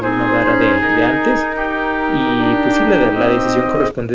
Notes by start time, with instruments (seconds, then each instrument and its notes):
0.00 bassoon C4, clarinet D#4, oboe G#4, flute C5
0.43 bassoon C#4
0.79 bassoon D#4, flute A#4
1.56 oboe G4
2.38 bassoon D4
3.13 bassoon C4, flute D#5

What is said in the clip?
misma vara de, de antes. Y pues sí, la, la decisión corresponde